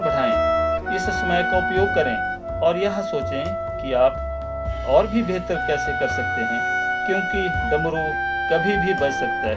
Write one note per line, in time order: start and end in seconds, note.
0.00 0.79 E5
0.84 2.38 F#5
2.38 5.52 E5
5.52 7.89 F#5
7.93 9.49 G5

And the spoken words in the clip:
बढ़ाएँ। इस समय का उपयोग करें और यह सोचें कि आप और भी बेहतर कैसे कर सकते हैं, क्योंकि डमरू कभी भी बच सकता